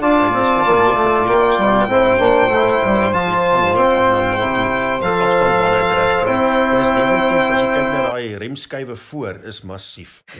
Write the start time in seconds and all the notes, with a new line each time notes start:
0.00 D4 F4 D5 A5
0.33 C4
0.65 A#3
0.93 A3
1.26 A#3 G5
1.58 G3
1.87 C4 E4 C5
2.18 A#3 D4
2.47 A3
2.54 E4
2.85 G3
3.12 F3 F4 A5
3.76 C4 G5
4.38 C3 E4
5.01 F3 A4 F5
6.25 C4 E4 G5